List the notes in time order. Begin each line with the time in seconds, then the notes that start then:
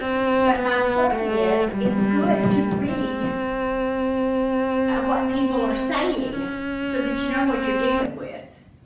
0.00 C4
0.56 B3
1.11 A3
1.73 G3
2.87 C4
6.33 C#4
7.48 C4